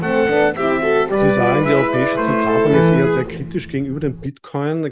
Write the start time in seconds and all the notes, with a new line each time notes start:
0.00 A3 C4 A4 F#5
0.28 B3 D4
0.55 C4 E4 G4 E5
0.81 F#4 A4
1.08 G3 G4 B4 D5
1.37 F4
1.61 G#3 E4 E5
1.92 D5
2.16 A3 C5
2.44 A4
2.72 E3 B4
3.00 G#4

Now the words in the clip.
Sie sagen, die Europäische Zentralbank ist eher sehr kritisch gegenüber dem Bitcoin.